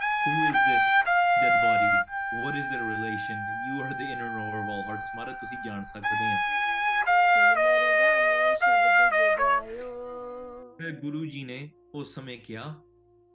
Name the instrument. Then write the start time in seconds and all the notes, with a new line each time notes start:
trumpet
0.00 G#5
0.53 G5
1.05 F5
2.06 G5
6.02 G#5
7.06 F5
7.55 D#5
8.61 F5
9.11 D#5
9.37 C#5